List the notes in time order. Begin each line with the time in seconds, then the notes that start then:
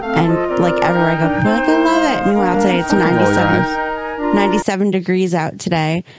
0.00 A3 C4 F5
0.23 F3 F4 A4 D#5
0.48 C4 A#4 D5
0.92 D#4 G5
1.20 D4
1.43 C4 C5
1.65 A#3
1.89 G#3 F5
2.34 A#3 D4 A#4
2.76 D#3 D#4 G5
3.72 D#4
3.95 G#5
4.17 D4 F4 A#5